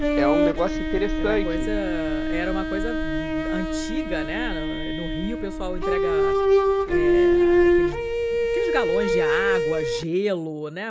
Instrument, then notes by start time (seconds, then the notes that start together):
viola
0.00 D4
0.55 D#4
5.81 G4
6.89 F4
7.92 A#4